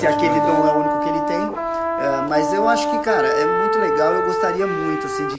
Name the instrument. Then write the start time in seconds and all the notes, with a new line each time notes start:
trombone
0.00 D4
1.55 E4
2.30 D4
3.06 A4
4.58 G4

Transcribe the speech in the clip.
se aquele verdade. dom é o único que ele tem. É, mas eu acho que, cara, é muito legal. Eu gostaria muito, assim, de